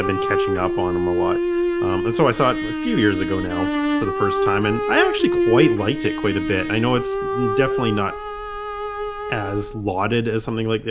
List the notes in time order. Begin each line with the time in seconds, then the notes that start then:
0.00 G4
0.60 F4
2.32 D#4
3.50 D4
4.04 G4
4.62 G#4
5.19 F4
5.78 D#4
6.94 G4
8.07 G#4